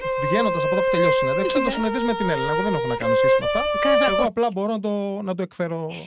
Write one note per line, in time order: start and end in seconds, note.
0.00 1.71 C5
1.71 3.00 A#4
3.02 3.41 C5
3.41 4.27 D5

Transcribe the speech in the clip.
βγαίνοντας από εδώ, αφού τελειώσει η συνέντευξη, θα το Ναι. συνεδρίσει με την Έλληνα. Εγώ δεν έχω να κάνω σχέση με αυτά. Καλά. Εγώ απλά μπορώ να το, να το εκφέρω